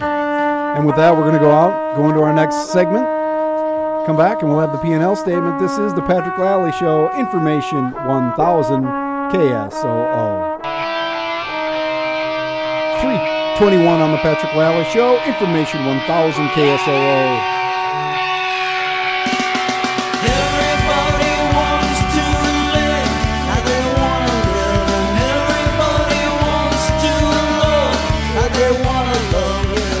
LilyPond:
\new Staff \with { instrumentName = "trombone" } { \time 4/4 \tempo 4 = 68 d'4 dis'4. d'8 dis'4~ | dis'2 cis'4 fis'4~ | fis'4 e'8 dis'8 cis'4 dis'4 | e'4 dis'2.~ |
dis'2~ dis'8 fis'4.~ | fis'1~ | fis'2. e'4~ | e'2 dis'2 | }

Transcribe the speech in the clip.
And with that, we're going to go out, go into our next segment. Come back and we'll have the P&L statement. This is the Patrick Lally Show, Information 1000 KSOO. 321 on the Patrick Lally Show, Information 1000 KSOO. Everybody wants to live like they wanna live, and everybody wants to love like they wanna love,